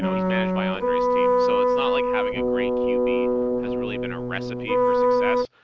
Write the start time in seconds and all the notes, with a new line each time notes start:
0.00 F#3
0.79 B3
2.32 B2
4.66 B3